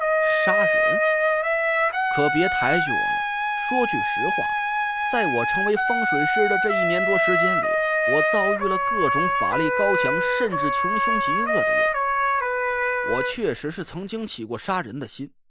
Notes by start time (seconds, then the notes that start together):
0.00 D#5
1.42 E5
1.92 F#5
2.86 G#5
5.75 F#5
6.69 E5
7.62 D#5
8.59 C#5
9.52 B4
10.51 C#5
11.46 D#5
11.94 C#5
12.41 B4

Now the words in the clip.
杀人？可别抬举我了。说句实话，在我成为风水师的这一年多时间里，我遭遇了各种法力高强甚至穷凶极恶的人。我确实是曾经起过杀人的心，